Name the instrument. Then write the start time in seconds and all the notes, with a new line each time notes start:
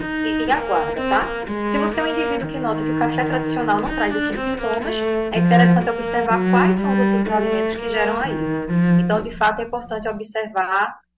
cello
0.00 D#4
0.52 A#3
0.97 C4
1.22 A#3
1.47 G#3
1.92 A#3
2.42 D#3
3.88 D#4
4.10 D4
4.36 C4
4.57 A#3
4.83 A3
5.34 F3
5.82 A#3
6.29 F#3
6.77 G3
7.28 A3
7.75 A#3
8.24 D#3
8.68 F3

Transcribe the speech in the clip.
e, e, aguarda, tá? Se você é um indivíduo que nota que o café tradicional não traz esses sintomas, é interessante observar quais são os outros alimentos que geram a isso. Então, de fato, é importante observar